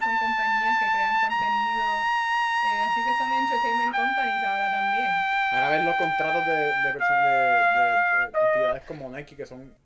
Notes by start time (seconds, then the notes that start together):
0.00 A5
1.29 A#5
3.92 G5
6.99 F5
8.33 D#5